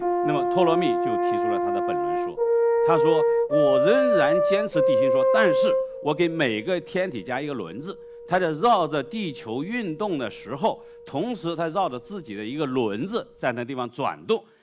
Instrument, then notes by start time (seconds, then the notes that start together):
horn
0.00 F4
2.37 A#4
3.50 D5
4.73 C5
5.90 A#4